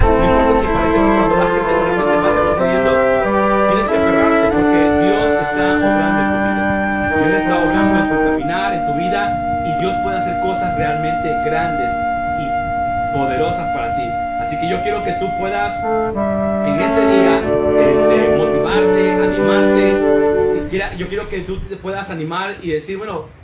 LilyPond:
<<
  \new Staff \with { instrumentName = "flute" } { \time 4/4 \tempo 4 = 93 a'4 c''2 d''4 | e''4 d''4 e''4 fis''4~ | fis''4 g''2.~ | g''4 f''2.~ |
f''1~ | f''1~ | f''4 e''2 d''4~ | d''4 a'4 b'4 a'4 | }
  \new Staff \with { instrumentName = "horn" } { \time 4/4 e'4 a'2~ a'8 b'8 | c''4 b'4 a'2~ | a'4 ais'2.~ | ais'1~ |
ais'1~ | ais'1~ | ais'2 a'8 g'8 fis'4~ | fis'4 a'4 g'4. fis'8 | }
  \new Staff \with { instrumentName = "cello" } { \time 4/4 c'4 e'4 f'2 | g'2 e'4 d'4~ | d'2. dis'4~ | dis'4 d'2.~ |
d'1~ | d'1~ | d'2 cis'4 a4~ | a4 d'2. | }
  \new Staff \with { instrumentName = "bassoon" } { \time 4/4 a4. g8 f8 e8 d4 | c4 g4 cis'4 d'4 | d4 g2 dis8 f8 | g8 dis8 ais2.~ |
ais1~ | ais1~ | ais8 a8 g4 a4 d4~ | d4 fis4 g4 d4 | }
>>